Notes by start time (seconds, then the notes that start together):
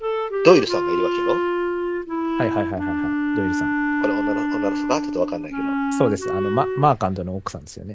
0.00 A4
0.30 G4
0.66 F4
2.06 E4
2.75 D4
5.48 C#4
6.18 F#4